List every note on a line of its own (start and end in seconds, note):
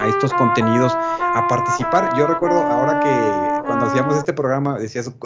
0.00 0.29 G4
0.31 0.60 F4
0.60 1.19 E4
1.19 1.80 F4
1.81 2.41 E4
2.44 3.64 D4
3.64 4.24 C#4